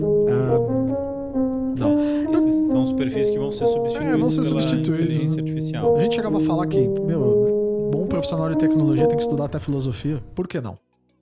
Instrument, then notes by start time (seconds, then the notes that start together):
tuba
0.00 G#3
0.48 A#3
0.67 C4
0.88 C#4
1.33 C4
1.81 D4
2.24 D#4
2.68 C4
3.12 G#3
3.60 A#3
4.00 D#3
5.82 A#3
6.26 D#3
6.71 G3
7.19 G#3
8.08 C#4
8.52 D#4
8.97 A#3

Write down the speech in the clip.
Um, não. É, esses eu, são os perfis que vão ser substituídos. É, vão ser substituídos. Inteligência né? artificial. A gente chegava a falar que, meu, bom profissional de tecnologia tem que estudar até filosofia. Por que não?